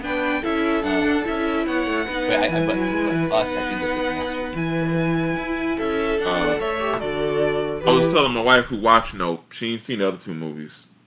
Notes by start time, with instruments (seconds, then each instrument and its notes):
0.00 cello B3, viola D4, violin B4 G5
0.42 cello C#4, viola E4, violin A4 E5
0.82 viola D4, cello D4, violin F#5
1.23 cello C#4, viola E4, violin E5
1.66 cello B3, violin C#5 F#5
1.86 cello A3
2.05 cello B3, viola D#4, violin B4
2.46 cello E3, viola E4, violin G#5
2.72 cello F#3
2.91 cello G#3
3.11 cello E3
3.29 cello B3, viola D#4, violin F#5
4.54 cello E3, viola E4, violin G#5
5.37 cello E4
5.76 cello C#4, violin A4 E5
6.18 cello D4, viola D4, violin F#5
6.37 viola A4, violin D5
6.59 cello A3, violin C#5 E5
6.80 viola G4
6.99 cello D3, viola F#4, violin A4 D5
7.80 cello E3, viola E4, violin G4 B4